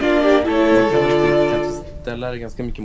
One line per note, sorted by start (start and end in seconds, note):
0.00 0.47 A#3
0.00 0.43 D4
0.00 0.22 F4
0.00 0.45 D5
0.22 0.44 G4
0.43 0.89 A3
0.43 0.88 E4
0.43 1.81 A4
0.50 0.92 C#5
0.89 1.80 D3
0.89 1.81 F4
0.89 1.83 D5